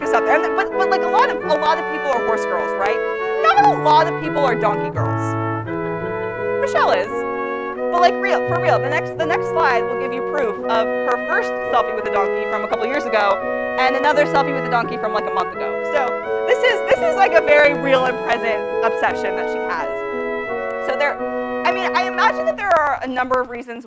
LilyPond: <<
  \new Staff \with { instrumentName = "trumpet" } { \time 4/4 \tempo 4 = 85 a'4 b'4 d''2 | cis''4 b'2 a'4 | b'2 cis''4 dis''4~ | dis''4 cis''2 dis''4~ |
dis''4 e''4 fis''8 e''8 dis''4 | e''4 cis''4 e''4 fis''4~ | fis''4 gis''2 fis''4 | e''2 dis''2 | }
  \new Staff \with { instrumentName = "horn" } { \time 4/4 e'2 a'4 b'4~ | b'8 a'4. gis'4 e'4 | gis'8 a'8 b'4 fis'2~ | fis'1 |
b'2 cis''4. b'8~ | b'4 a'4 b'4 cis''4 | b'4. a'8 b'4 a'4 | gis'4 cis''4 b'2 | }
  \new Staff \with { instrumentName = "trombone" } { \time 4/4 cis'4 b4 fis'4 e'4~ | e'8 fis'16 g'16 fis'4 e'8 d'8 cis'4 | e'4. d'8 cis'4 b4~ | b4 ais2 b4 |
fis'4 gis'4 fis'2 | gis'4 fis'4 e'2 | dis'4 e'2 dis'4 | e'4 fis'2. | }
  \new Staff \with { instrumentName = "tuba" } { \time 4/4 a4 gis4 fis4 gis4 | a4 d4 e4 a,4 | e8 fis8 gis4 ais4 b4 | b,4 fis2 b4~ |
b8 ais8 gis4 ais4 b4 | e4 fis4 gis4 a4 | b8 a8 e8 fis8 gis8 a8 b4 | cis'8 b8 ais4 b2 | }
>>